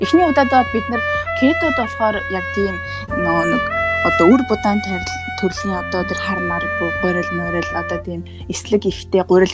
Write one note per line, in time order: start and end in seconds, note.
0.01 0.93 C#5
0.93 1.24 D5
1.25 1.83 E5
1.83 3.07 C#5
3.09 3.70 D5
3.70 4.30 E5
4.30 5.54 F#5
5.56 8.03 D5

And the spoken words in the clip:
Эхний удаад бид нар кетод болохоор яг тийм нөө нэг одоо үр будаан төрлийн одоо тэр хар мар гурил морил одоо тийм эслэг ихтэй гурил